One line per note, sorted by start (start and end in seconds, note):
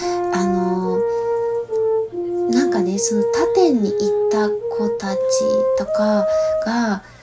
0.00 0.83 F4
0.84 1.68 A#4
1.69 2.11 A4
2.12 2.95 F4
2.95 3.78 A#4
3.78 4.60 G#4
4.60 5.02 A#4
5.06 5.85 C5
5.85 6.69 D#5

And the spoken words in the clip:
あのなんかね、その他店に行った子たちとかが、